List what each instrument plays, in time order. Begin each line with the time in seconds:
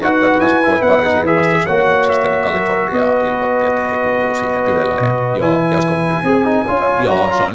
0.00 tuba D#4, trombone F#4, horn B4, trumpet F#5
0.39 tuba E4, trumpet G#5
0.63 trombone E4
0.81 tuba B3, trumpet F#5
1.04 trombone D#4
1.22 tuba E3, trombone G#4, trumpet E5
1.64 tuba A#3, trombone F#4, horn C#5, trumpet F#5
2.08 trumpet E5
2.49 tuba F#3, horn A#4
2.91 tuba B3, horn B4, trumpet D#5
4.99 tuba B2
5.40 tuba E3, trombone E4, trumpet G#5
6.22 tuba C4, trombone G#4, horn G#4
6.44 trombone D#4
6.65 tuba C#4, trombone F4, horn C#5
7.05 tuba F#3, trombone F#4, trumpet A#5
7.30 trombone F4